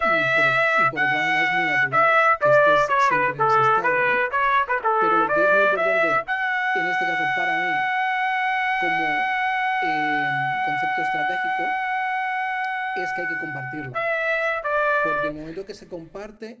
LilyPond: \new Staff \with { instrumentName = "trumpet" } { \time 4/4 \tempo 4 = 125 e''2 fis''2 | e''4 d''4 cis''8 b'8 a'4 | b'4 cis''8. b'16 a'4 d''4 | e''4 fis''2.~ |
fis''1~ | fis''1~ | fis''1~ | fis''4 e''4. d''4. | }